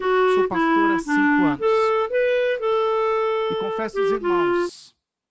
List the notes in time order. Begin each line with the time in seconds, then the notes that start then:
0.00 F#4
0.51 E4
1.04 D4
1.58 A4
2.10 B4
2.59 A4
3.93 G4
4.20 F4